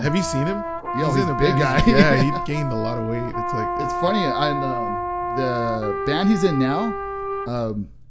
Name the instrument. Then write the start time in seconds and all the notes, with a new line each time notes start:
trombone
0.00 E4
0.85 F4
2.50 E4
3.32 F4
5.81 G4